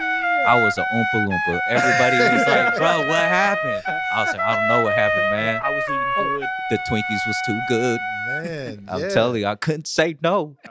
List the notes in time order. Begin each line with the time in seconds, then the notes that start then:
0.00 F#5
0.22 F5
0.76 F#5
1.29 G#5
1.52 F#5
1.75 F5
2.78 D#5
3.84 F#5
4.37 E5
4.84 D#5
5.36 E5
5.62 D#5
5.86 C#5
6.41 F#5